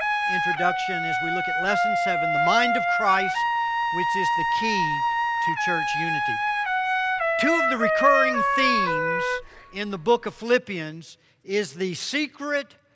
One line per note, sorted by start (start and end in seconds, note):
0.00 0.56 G#5
0.56 1.67 F#5
1.68 3.06 F5
3.06 3.34 F#5
3.34 5.56 A#5
5.56 6.65 G#5
6.65 7.19 F#5
7.19 7.75 E5
7.79 8.33 D#5
8.33 8.86 C#5
8.86 9.41 B4